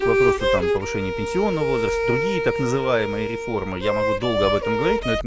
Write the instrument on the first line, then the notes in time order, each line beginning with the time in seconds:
violin
0.00 G4
0.40 C5
0.59 G#4
0.81 A#4
3.80 C5
4.21 D5
4.61 A#4
5.01 D#5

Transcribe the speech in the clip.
к вопросу там повышения пенсионного возраста, другие так называемые реформы, я могу долго об этом говорить, но это